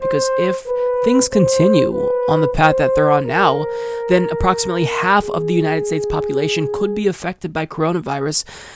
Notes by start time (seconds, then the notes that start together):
0.00 C5
0.65 B4
1.30 C5
1.91 B4
2.61 C5
3.24 A#4
5.18 G#4